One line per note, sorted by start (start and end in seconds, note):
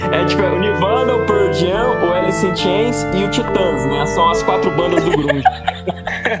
0.00 0.85 D3
0.00 0.84 D4
0.00 0.86 F#4
0.00 0.40 A4
0.42 0.85 B4
0.84 1.28 A3
0.84 1.26 C4
0.84 1.72 E4
0.84 1.71 C5
1.26 1.70 G3
1.26 1.68 B3
1.70 2.12 F3
1.70 2.58 A3
1.70 3.46 A4
1.70 2.14 D5
2.14 2.57 E3
2.14 2.56 E5
2.57 3.43 D3
2.57 4.30 D4
2.57 3.43 F5
3.43 4.29 G3
3.43 4.29 A#4
3.43 5.13 E5
4.29 5.13 A3
4.29 5.13 C#4
4.29 4.72 A4
4.72 5.13 G4